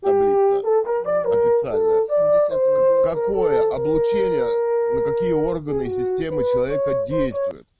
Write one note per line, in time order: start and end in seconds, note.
0.02 0.63 G4
0.63 0.84 A4
0.85 1.05 A#4
1.05 1.24 D5
1.24 1.66 A#4
1.69 2.09 A4
2.09 2.50 D5
2.50 3.12 C5
3.13 3.33 A#4
3.33 3.75 A4
3.75 5.62 A#4
5.67 5.84 G#4
5.84 6.26 F#4
6.28 6.67 B4
6.67 7.08 C#5
7.09 7.30 C5
7.31 7.51 C#5